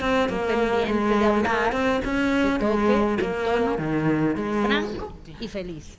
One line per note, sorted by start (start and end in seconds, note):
0.00 0.29 C4
0.29 0.87 A#3
0.87 1.45 G#3
1.46 1.72 A#3
1.72 2.01 C4
2.04 2.59 C#4
2.59 3.18 G#3
3.20 3.78 A#3
3.78 4.35 D#3
4.35 4.94 G#3